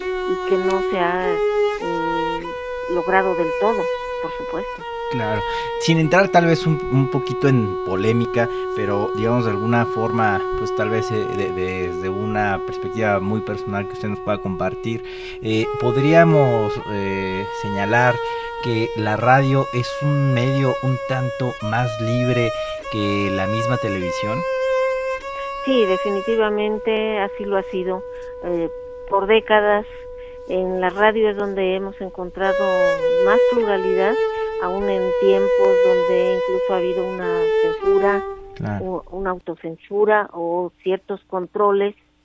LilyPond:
\new Staff \with { instrumentName = "violin" } { \time 4/4 \tempo 4 = 50 fis'4 gis'8 ais'8 b'2 | ais'4 fis'2.~ | fis'1~ | fis'4 gis'4 ais'2 |
cis''2 dis''4 cis''4 | c''4 cis''4 b'2~ | b'2. cis''8 b'8 | a'4 b'2 a'8 g'8 | }